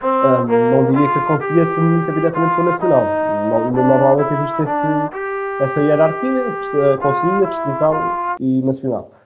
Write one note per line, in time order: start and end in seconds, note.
0.01 0.47 C4
0.47 0.93 A#3
0.95 1.40 F4
1.40 2.33 G4
2.34 2.79 F4
2.79 3.73 D#4
3.75 4.18 D4
4.18 4.64 E4
4.65 5.11 D4
5.12 6.98 G4
7.00 7.43 F4
7.43 7.89 E4
7.91 8.37 F4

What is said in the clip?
uh, não diria que a conselhia comunica diretamente com a nacional. No, normalmente existe esse, essa hierarquia, a conselhia, distrital e nacional.